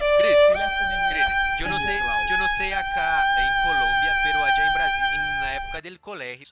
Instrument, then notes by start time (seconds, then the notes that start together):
violin
0.00 D5
0.54 G5
1.63 G#5
2.70 G5